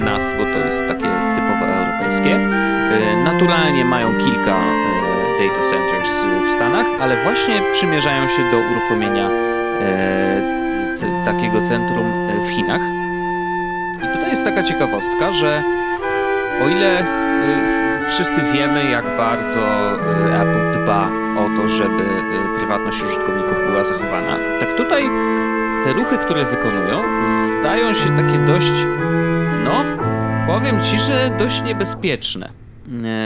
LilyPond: <<
  \new Staff \with { instrumentName = "trumpet" } { \time 4/4 \tempo 4 = 60 e''4 f''4. g''8 a''4 | ais''2 a''4 g''4 | a''4 g''2 a''4~ | a''2 g''4 a''4 |
g''2 fis''4 e''4 | d''4 cis''2 d''4 | e''4 c''4 d''4 c''8 b'8~ | b'2 a'2 | }
  \new Staff \with { instrumentName = "trumpet" } { \time 4/4 g'4 a'4 ais'4 c''4 | ais'8 c''8 d''2 ais'8 c''8~ | c''4 d''4 c''2~ | c''1 |
b'4 a'2 b'4 | gis'4 a'2. | b'4 a'4. gis'8 a'4~ | a'4 gis'4 e'2 | }
  \new Staff \with { instrumentName = "viola" } { \time 4/4 c'2 d'8 e'8 f'4 | d'4 g'4 f'4 g'4 | f'2 e'4 f'4~ | f'2 e'4 f'4 |
g'8 f'8 e'4 d'4 b4 | e'2. fis'4 | e'2 d'4 e'4 | f'4 e'8 d'8 c'2 | }
  \new Staff \with { instrumentName = "double bass" } { \time 4/4 c'8 b8 a4 g4 f4 | g8 a8 ais8 c'8 d'4 e'4 | f'4 ais4 c'4 f4~ | f2 c'4 f'4 |
e'8 d'8 cis'4 d'4 gis4 | e4 a2 gis8 fis8 | gis4 a4 b4 a4 | d4 e4 a,2 | }
>>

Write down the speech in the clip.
nas, bo to jest takie typowo europejskie. Y, naturalnie mają kilka data centers w Stanach, ale właśnie przymierzają się do uruchomienia takiego centrum w Chinach. I tutaj jest taka ciekawostka, że o ile wszyscy wiemy, jak bardzo y, Apple dba o to, żeby y, prywatność użytkowników była zachowana. Tak tutaj te ruchy, które wykonują, zdają się takie dość, no, powiem ci, że dość niebezpieczne.